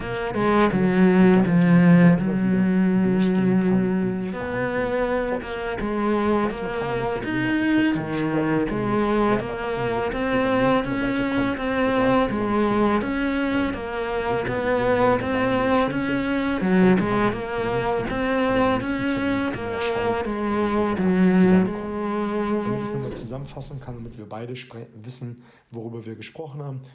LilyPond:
\new Staff \with { instrumentName = "cello" } { \time 4/4 \tempo 4 = 83 ais8 gis8 fis4 f4 fis4~ | fis2 b4. ais8 | gis4 ais4 dis'4 dis4 | gis4 ais4 c'4 cis'4 |
c'4 gis4 cis'4 ais4 | b4 c'4 cis'4 fis8 gis8 | ais4 c'4 cis'4 ais4 | gis4 fis4 gis2 | }